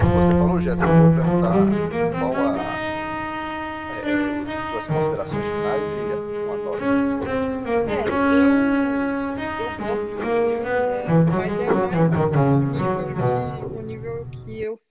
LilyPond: \new Staff \with { instrumentName = "double bass" } { \time 4/4 \tempo 4 = 141 f2 e4 f8 g8 | gis8 ais8 c'8 cis'8 dis'2~ | dis'4. d'4 dis'4 dis8~ | dis8 gis2.~ gis8 |
cis'4 c'4 ais8 gis8 cis'4~ | cis'2 dis'4 gis4 | ais4 b4 e8 fis8 gis8 fis8 | e8 dis8 cis4 fis4 b,4 | }